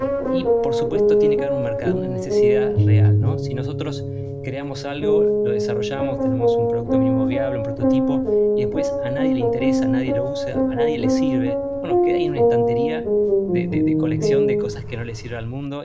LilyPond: \new Staff \with { instrumentName = "tuba" } { \time 4/4 \tempo 4 = 131 cis'8 c'8 ais4 gis4 cis'4 | fis4 gis4 gis,4 cis4~ | cis2. gis4~ | gis4 cis'8 c'8 ais4 c'4 |
cis'4 c'4 gis4 cis'4 | c'8 ais8 c'4 cis'4 c'8 ais8 | c'4 cis'4 f'4 ais4~ | ais8 gis8 g8 f8 dis4 gis4 | }